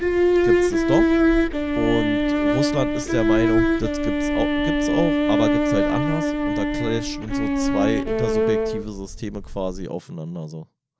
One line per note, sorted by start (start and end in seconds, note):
0.00 0.72 F4
0.72 1.49 E4
1.52 3.06 D4
3.07 3.81 E4
3.81 7.28 D4
7.29 8.05 C#4
8.05 8.82 A3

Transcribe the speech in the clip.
gibt es das doch. Und Russland ist der Meinung, das gibt's auch, gibt's auch, aber gibt's halt anders. Und da clashen so zwei intersubjektive Systeme quasi aufeinander so.